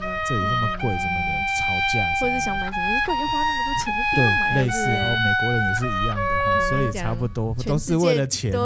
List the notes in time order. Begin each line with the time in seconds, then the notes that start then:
0.00 D#5
0.79 G5
2.72 G#5
3.08 A#5
3.85 G#5
4.67 F#5
5.81 D#5
6.15 C#5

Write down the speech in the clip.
这里这么贵什么的，嗯、吵架，或者是想买什么，都已经花那么多钱，就不要买了。类似哦，美国人也是一样的哈，所以差不多都是为了钱嘛。